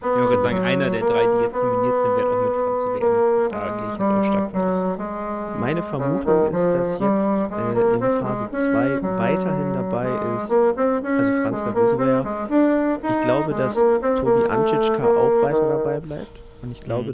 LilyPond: \new Staff \with { instrumentName = "bassoon" } { \time 4/4 \tempo 4 = 120 b4 fis4 ais4 b4~ | b2 ais4 gis4 | g4 fis4 gis2 | cis8 dis8 f4 g4 gis8 ais8 |
c'8 gis8 cis'4 fis2 | gis4 ais8 c'8 cis'4 gis8 ais8 | c'8 gis8 d'4 dis'4 gis8 ais8 | c'8 ais8 a4 ais4 dis4 | }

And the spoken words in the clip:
Ich würde sagen, einer der drei, die jetzt nominiert sind, wird auch mitfahren zur WM. Da gehe ich jetzt auch stark von aus. Meine Vermutung ist, dass jetzt äh, in Phase 2 weiterhin dabei ist, also Franz Repp wissen wir ja, ich glaube, dass Tobi Ancicka auch weiter dabei bleibt. Und ich glaube, mhm.